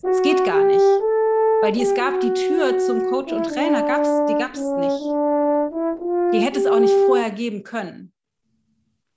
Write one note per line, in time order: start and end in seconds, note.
0.03 0.51 F#4
0.51 1.00 G4
1.00 1.75 A4
1.78 1.98 G4
1.98 3.23 F#4
3.26 3.49 E4
3.49 4.49 D4
4.53 4.99 C#4
4.99 5.71 D4
5.71 5.96 E4
5.99 6.49 F4
6.52 7.24 G4